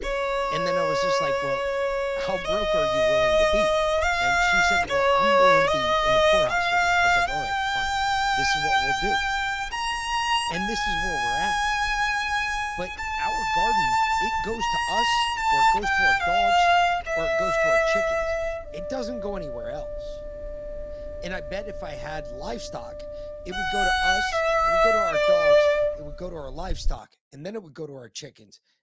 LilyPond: \new Staff \with { instrumentName = "violin" } { \time 4/4 \tempo 4 = 74 cis''2. dis''4~ | dis''4 f''4 cis''4 dis''4 | f''4 g''2. | ais''4 gis''2. |
a''2 ais''4 a''8 g''8 | f''4 e''2 d''4~ | d''1~ | d''4 fis''4 e''4 d''4 | }